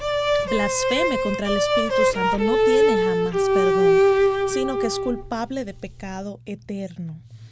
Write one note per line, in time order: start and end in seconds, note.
0.00 0.47 D5
0.47 1.42 C5
1.44 1.89 D5
1.89 2.13 C5
2.13 2.37 A#4
2.38 3.31 A4
3.31 5.21 G4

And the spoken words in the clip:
blasfeme contra el Espíritu Santo no tiene jamás perdón, sino que es culpable de pecado eterno.